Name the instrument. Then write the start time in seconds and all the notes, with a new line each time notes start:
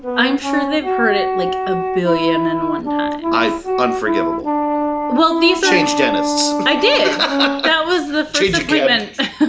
saxophone
0.00 B3
0.39 C#4
0.81 F#4
2.01 E4
2.82 D4
3.19 E4
3.61 F#4
4.02 E4
4.41 D4
5.24 E4
5.62 D4
7.24 C#4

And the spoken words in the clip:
I'm sure they've heard it like a billion and one times. I unforgivable. Well, these are. Change dentists. I did. That was the first Change appointment.